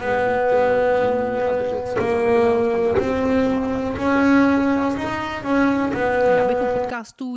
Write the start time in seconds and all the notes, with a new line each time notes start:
0.00 B3
1.99 A#3
2.97 C4
3.97 C#4
4.96 D#4
5.43 C#4
5.93 B3